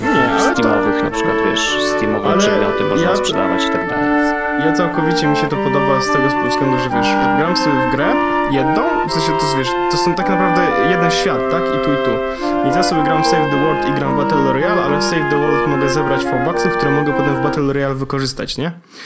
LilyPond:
<<
  \new Staff \with { instrumentName = "flute" } { \time 4/4 \tempo 4 = 109 a'4 d''4 cis''4 d''4~ | d''2 e''4 fis''4~ | fis''4 g''4 ais''4 a''4~ | a''8 g''4 a''4 ais''4 g''8 |
a''8 ais''4 a''4 g''4 f''8~ | f''8 e''2 f''4 g''8~ | g''8 gis''4 ais''4 gis''4.~ | gis''4 g''8 f''8 g''2 | }
  \new Staff \with { instrumentName = "oboe" } { \time 4/4 a'8 g'8 f'8 g'8 a'2 | b'2 a'2~ | a'4 ais'8 c''8 d''2 | c''8 ais'4 c''4 d''4 ais'8~ |
ais'8 c''2 d''4.~ | d''8 c''2~ c''8 b'8 c''8~ | c''4. ais'4 gis'8 ais'8 gis'8 | d''8 c''8 ais'8 gis'8 d''4 c''8 ais'8 | }
  \new Staff \with { instrumentName = "clarinet" } { \time 4/4 cis'4 d'4 e'4 fis'4 | g'4. fis'8 e'4 d'4~ | d'2 g'4. fis'8~ | fis'8 d'4 dis'4 f'4 dis'8 |
f'8 g'4 f'4 d'4 g'8~ | g'2~ g'8 f'4 e'8~ | e'8 f'4 e'4 f'4.~ | f'2. e'4 | }
  \new Staff \with { instrumentName = "bassoon" } { \time 4/4 a4 ais4 a4 d4 | g8 a8 b4 cis'4 d'4~ | d'4 ais8 a8 g4 d'4~ | d'8 g4 c'4 d'4 dis'8~ |
dis'8 e'4 f'4 b4.~ | b8 c'2 d'4 c'8 | ais8 gis4 g4 f8 g8 gis8 | ais8 c'8 cis'4 ais4 c'4 | }
>>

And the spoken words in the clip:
w, nie, w Steamowych to... na przykład, wiesz, Steamowe ale przedmioty można ja... sprzedawać i tak dalej ja całkowicie mi się to podoba z tego względu, że wiesz, że gram sobie w grę jedną, w sensie to jest, wiesz, to są tak naprawdę jeden świat, tak? I tu i tu. Więc ja sobie gram w Save the World i gram w Battle Royale, ale w Save the World mogę zebrać V-Bucksy, które mogę potem w Battle Royale wykorzystać, nie?